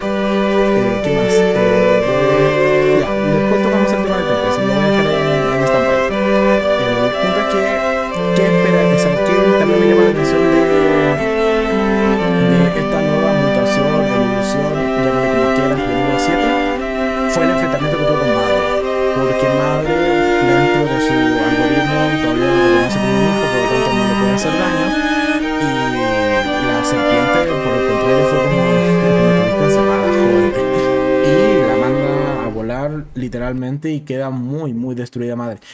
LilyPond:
<<
  \new Staff \with { instrumentName = "violin" } { \time 4/4 \tempo 4 = 59 d''1~ | d''4 e''4 d''4 e''4 | d''2 e''2 | d''2~ d''8 e''4 f''8~ |
f''8 e''4 d''4 dis''4 f''8~ | f''8 g''4. gis''8 ais''4. | gis''4 g''4. f''8 dis''4 | d''2 c''2 | }
  \new Staff \with { instrumentName = "violin" } { \time 4/4 b'4 a'8 b'8 c''4 b'4 | d''4. c''8 b'8 d''4 c''8~ | c''4 b'8 a'8 g'4 a'4~ | a'8 g'2.~ g'8~ |
g'4. d''4 c''4 ais'8~ | ais'4. dis''2~ dis''8~ | dis''4 ais'8 c''8 d''4 c''4~ | c''4 b'4 g'2 | }
  \new Staff \with { instrumentName = "viola" } { \time 4/4 g'4 a'4 g'8 fis'8 g'4~ | g'1 | a'4 g'8 f'8 e'8 d'8 c'4~ | c'8 b2 c'4 d'8~ |
d'8 c'4 g'2 f'8~ | f'8 dis'8 d'8 dis'8 f'8 g'4. | dis'2 d'4 g'4 | gis'4 g'8 f'8 dis'2 | }
  \new Staff \with { instrumentName = "cello" } { \time 4/4 g4 fis4 d4 g4 | b8 g8 c'4 g8 b8 c'4 | f4 g4 c'8 b8 a8 g8 | f8 g2 c'4 b8~ |
b8 c'4 b4 c'4 d'8~ | d'8 dis'4 c'16 dis'16 c'8 g8 f'16 a16 g8 | c'8 d'8 dis'4 b4 c'4 | f4 g4 c2 | }
>>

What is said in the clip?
Eh, ¿Qué más? Eh, ya, después tocamos el tema de Tempest. Lo voy a dejar en, en stand-by. El punto es que, ¿qué esperar? O sea, que también me llama la atención de, de esta nueva mutación, evolución, llámale como quieras, de número 7, fue el enfrentamiento que tuvo con Madre. Porque Madre, dentro de su algoritmo, todavía lo reconoce como un hijo, por lo tanto no le puede hacer daño. Y la serpiente, por el contrario, fue como, me tuviste encerrada, jódete. Y la manda a volar literalmente y queda muy, muy destruida madre.